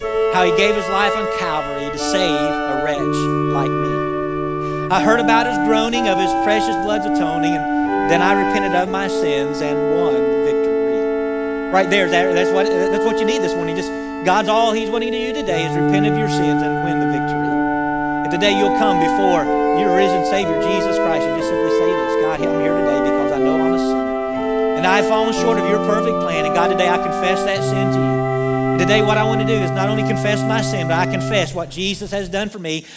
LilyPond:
<<
  \new Staff \with { instrumentName = "flute" } { \time 4/4 \tempo 4 = 61 e''2 fis''4 d''4~ | d''4 fis''4 g''4 fis''4 | g''4 e''2.~ | e''2.~ e''8. fis''16~ |
fis''2~ fis''8. g''4 fis''16~ | fis''8. e''4 c''4 d''4 e''16~ | e''4.~ e''16 d''2~ d''16 | e''1 | }
  \new Staff \with { instrumentName = "violin" } { \time 4/4 cis''2 d''4 a'4~ | a'1 | b'4 a'2.~ | a'1~ |
a'2~ a'8. b'4 c''16~ | c''8. b'4 a'4 g'4~ g'16~ | g'8. a'2 g'4~ g'16~ | g'1 | }
  \new Staff \with { instrumentName = "clarinet" } { \time 4/4 a'2. fis'4~ | fis'4 d'4 e'4 d'4~ | d'4 cis'2.~ | cis'2.~ cis'8. d'16~ |
d'1~ | d'8. e'2 d'4 c'16~ | c'2~ c'8. b4~ b16 | c'1 | }
  \new Staff \with { instrumentName = "tuba" } { \time 4/4 a2 d'4 d4~ | d4 d'4 cis'4 d'4 | g4 a2.~ | a2.~ a8. d16~ |
d4.~ d16 d'4 b4 a16~ | a8. gis4 a4 b4 c'16~ | c'8. a4 f4 g4~ g16 | c1 | }
>>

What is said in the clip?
how He gave His life on Calvary to save a wretch like me. I heard about His groaning, of His precious blood's atoning, and then I repented of my sins and won the victory. Right there, that's what, that's what you need this morning. Just God's all He's wanting to do today is repent of your sins and win the victory. If today you'll come before your risen Savior, Jesus Christ, and just simply say this God, I'm here today because I know I'm a sinner. And I've fallen short of your perfect plan. And God, today I confess that sin to you. And today, what I want to do is not only confess my sin, but I confess what Jesus has done for me.